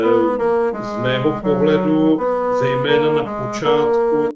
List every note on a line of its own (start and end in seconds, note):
0.02 0.38 B3
0.38 0.72 A#3
0.72 1.42 G#3
1.42 2.14 F#3
2.17 2.87 B3
2.87 3.23 A#3
3.25 3.61 G#3
3.63 4.31 A#3